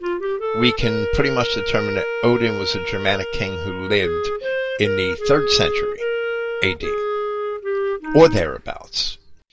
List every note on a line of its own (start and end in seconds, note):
0.00 0.20 F4
0.20 0.39 G4
0.39 0.79 A4
0.80 4.00 A#4
4.00 4.40 G#4
4.40 4.80 C5
4.82 5.18 A#4
5.18 5.97 G#4
5.97 6.77 A#4
6.81 7.61 G#4
7.62 8.00 G4
8.00 8.40 D#4